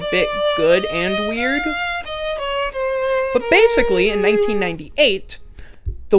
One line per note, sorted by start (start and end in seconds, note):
0.00 0.67 D5
0.67 1.35 D#5
1.35 2.03 F5
2.05 2.38 D#5
2.38 2.72 C#5
2.72 3.39 C5
3.39 4.06 A#4
4.06 4.74 G#4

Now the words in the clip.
bit good and weird. But basically, in 1998, the